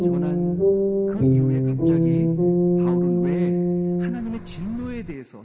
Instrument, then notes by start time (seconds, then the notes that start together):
tuba
0.00 F3
0.58 G3
1.19 C3
1.78 E3
2.37 F3